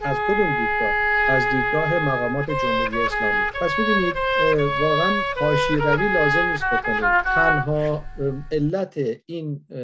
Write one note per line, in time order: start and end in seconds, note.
0.00 2.48 G#4
2.48 2.89 C5
2.92 3.10 C#5
3.10 3.51 G#4
3.53 4.14 C#5
4.14 4.55 C5
4.57 5.35 C#5
5.35 5.77 B4
5.79 5.97 A#4
5.97 6.59 G#4
6.60 6.81 F#4
6.83 7.01 G#4
7.01 7.22 F4
7.24 7.66 F#4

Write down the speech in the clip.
از کدوم دیدگاه؟ از دیدگاه مقامات جمهوری اسلامی. پس ببینید واقعا حاشی روی لازم نیست بکنیم. تنها علت این